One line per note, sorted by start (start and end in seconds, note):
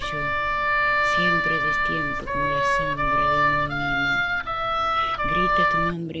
0.00 2.22 D5
2.26 2.96 C#5
2.96 3.69 D5
3.69 4.43 F5
4.45 5.18 E5
5.18 5.92 D5